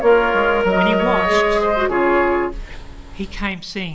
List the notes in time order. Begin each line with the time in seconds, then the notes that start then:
0.00 A#3 F4 A#4 C#5
0.34 G#3
0.63 F#3 A#4 D#5
0.98 C#5
1.26 G#3 G#4
1.61 C5
1.76 F#4
1.88 C#3 F4 G#4 C#5